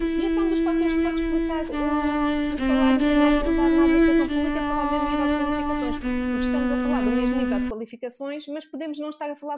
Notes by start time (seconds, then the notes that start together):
0.00 E4
1.71 D4
2.58 C4
2.99 D4
3.45 E4
4.29 D4
6.02 B3